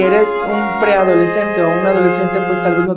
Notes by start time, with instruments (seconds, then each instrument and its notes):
0.00 tuba C#4, trombone F4, violin G#4, trumpet F5
0.50 trombone F#4, violin A#4
0.96 tuba G#3, trombone G#4, violin C5, trumpet D#5
1.91 tuba F3, trumpet F5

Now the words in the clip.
eres un preadolescente o un adolescente, pues tal vez no